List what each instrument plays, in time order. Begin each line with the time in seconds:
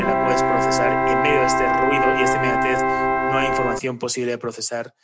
0.00 cello C3, trombone E4, flute G4, trumpet C5